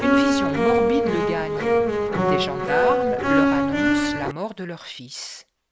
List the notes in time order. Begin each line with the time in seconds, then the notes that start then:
0.00 C#4
0.55 A#3
1.06 G#3
1.61 A#3
1.87 G#3
2.16 F#3
2.66 B3
3.22 C#4
3.72 D4